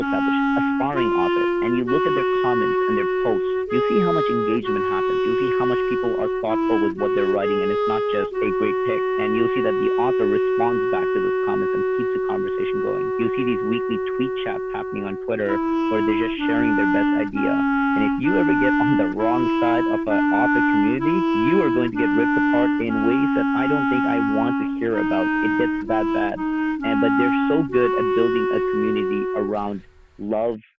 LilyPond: \new Staff \with { instrumentName = "clarinet" } { \time 4/4 \tempo 4 = 65 cis'4 f'4 fis'2 | gis'4 fis'2 e'8 fis'8 | gis'4 fis'2.~ | fis'1~ |
fis'8. e'4 d'4 cis'4 d'16~ | d'8. e'4 d'4 e'4 d'16~ | d'8. cis'2~ cis'16 dis'4 | e'8 dis'8 cis'4 fis'2 | }